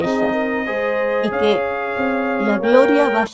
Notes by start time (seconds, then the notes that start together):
0.00 C4 D#4 G#4 D#5
0.32 A#4
0.65 G#3 G#4 C5
1.29 C#4 C#5 F5
1.97 C4
2.59 A#3 A#4 G5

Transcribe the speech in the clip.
ellas y que la gloria va a